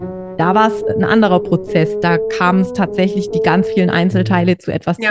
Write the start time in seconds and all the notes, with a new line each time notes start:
0.00 F#3
0.39 G#3
0.81 A3
1.23 G#3
1.44 F#3
1.66 G#3
2.05 A3
2.44 B3
2.85 G#3
3.30 A3
4.09 A2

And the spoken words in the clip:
Da war es ein anderer Prozess. Da kamen es tatsächlich die ganz vielen Einzelteile zu etwas ja.